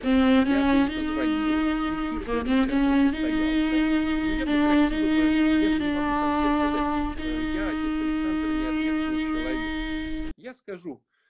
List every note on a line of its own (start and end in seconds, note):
0.03 0.46 C4
0.46 0.88 C#4
0.88 2.23 D#4
2.27 2.46 A#3
2.46 2.68 C4
2.69 3.12 C#4
3.12 4.46 D#4
4.46 4.90 D4
4.90 5.80 D#4
5.80 7.14 D4
7.18 10.31 D#4